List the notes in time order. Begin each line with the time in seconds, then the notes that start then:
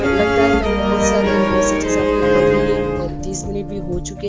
0.00 C#4 G#4 F5
0.62 G3 A#3 A#4 D#5
1.24 D#4 C#5
1.82 G#3 G#4 C5